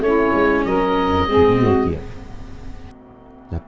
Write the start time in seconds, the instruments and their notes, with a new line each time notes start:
0.00 tuba A3, viola C#4, saxophone E4, oboe C#5
0.33 tuba G#3
0.65 tuba F#3, saxophone A#4, oboe D#5
1.27 tuba G#3, viola C4, saxophone G#4
1.60 saxophone F#4